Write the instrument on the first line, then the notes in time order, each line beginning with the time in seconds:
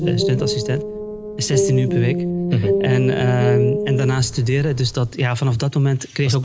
tuba
0.00 F3
0.18 G3
0.38 G#3
1.50 G3
1.87 F3
2.62 G3
3.37 G#3